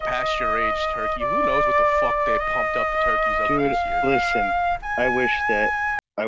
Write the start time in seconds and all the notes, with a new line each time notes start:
0.00 D#5
1.19 D5
2.39 D#5
3.58 F5
4.82 G#5